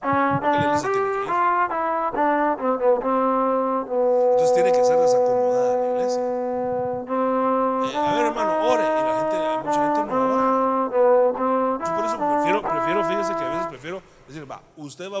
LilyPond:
\new Staff \with { instrumentName = "trombone" } { \time 4/4 \tempo 4 = 140 cis'4 d'4 g'4 f'4 | e'4 d'4 c'8 b8 c'4~ | c'4 b2.~ | b1~ |
b8 c'2 d'4 dis'8~ | dis'2~ dis'8 d'4 c'8~ | c'4. b4 c'4 e'8~ | e'8 d'4 e'2~ e'8 | }